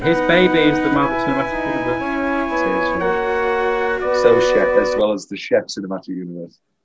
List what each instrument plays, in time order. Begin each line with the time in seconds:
0.00 bassoon B3, cello D#4, flute B4, trumpet F#5
1.00 bassoon E4, cello E4, trumpet G#5
1.50 bassoon D#4
1.99 bassoon C#4, flute C#5
2.48 bassoon B3
2.99 bassoon A#3, cello F#4, trumpet F#5
4.00 bassoon B3, flute B4, trumpet D5